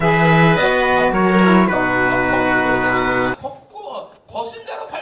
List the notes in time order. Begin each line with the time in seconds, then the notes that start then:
0.00 E3 G#4 B4 E5
0.56 B3 F#4 D#5
1.12 F#3 A#4 C#5
1.43 E4
1.67 B2 D#4 F#4 B4